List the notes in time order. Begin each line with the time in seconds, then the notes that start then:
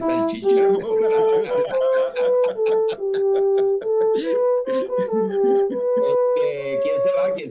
0.00 E4
0.42 G4
0.86 A4
1.47 B4
1.71 C5
2.13 B4
2.55 A4
2.98 G4
3.82 A4
4.23 B4
4.65 C5
4.88 B4
5.08 A4
5.28 G4
5.70 B4
6.56 C#5